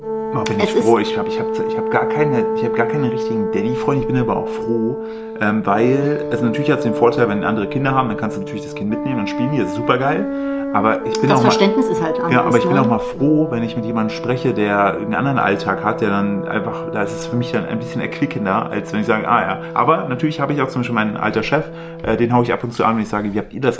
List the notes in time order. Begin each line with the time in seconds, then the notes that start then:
0.00 A3
5.62 D3
8.88 D4
9.94 C#4
10.98 A3
12.05 B3
13.16 E3